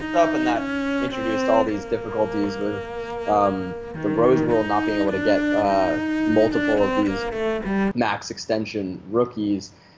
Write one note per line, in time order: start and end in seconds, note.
0.00 0.56 D#4
0.56 1.11 C#4
1.11 1.67 C4
1.69 3.94 A#3
3.94 4.51 D#3
4.51 5.08 D#4
5.09 5.66 D4
5.68 6.51 D#4
6.51 6.78 D4
6.78 7.06 C4
7.06 7.32 A#3
7.32 7.61 A3
7.65 7.91 G3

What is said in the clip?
up, and that introduced all these difficulties with um, the Rose Rule not being able to get uh, multiple of these max extension rookies.